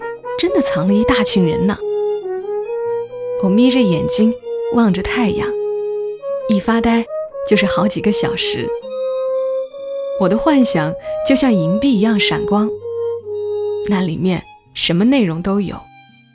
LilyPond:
\new Staff \with { instrumentName = "horn" } { \time 4/4 \tempo 4 = 136 ais'8 b'8 cis''4 b'4 ais'4 | gis'4 fis'8 gis'8 ais'4 b'4~ | b'2 ais'4 gis'4~ | gis'2 cis''8 c''8 ais'4 |
dis''8 cis''8 c''4 ais'4 gis'8 ais'8 | c''2 cis''2~ | cis''4 dis''4 cis''4 gis'4~ | gis'4 ais'4 gis'2 | }